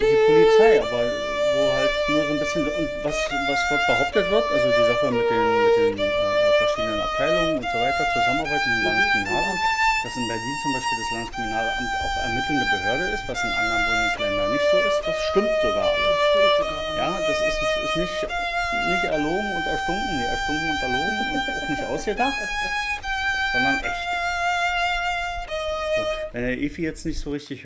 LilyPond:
\new Staff \with { instrumentName = "violin" } { \time 4/4 \tempo 4 = 73 a'4 d''2~ d''8. dis''16 | f''4 d''4~ d''16 ais'4 d''8.~ | d''16 dis''4 f''4 g''4 a''8.~ | a''16 ais''4. g''2~ g''16~ |
g''16 f''4 d''4 dis''4 d''8.~ | d''16 dis''2 f''4 g''8.~ | g''2. gis''4 | g''4 f''2 dis''4 | }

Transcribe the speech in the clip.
die Polizei, aber wo halt nur so ein bisschen und was, was dort behauptet wird, also die Sache mit den, mit den äh, verschiedenen Abteilungen und so weiter, Zusammenarbeit Mhm, mit dem Landeskriminalamt, dass in Berlin zum Beispiel das Landeskriminalamt auch ermittelnde Behörde ist, was in anderen Bundesländern nicht so ist, das stimmt sogar alles. Das stimmt sogar alles. Ja, das ist, ist nicht, nicht erlogen und erstunken, nee, erstunken und erlogen und auch nicht ausgedacht, sondern echt. So, wenn der Efi jetzt nicht so richtig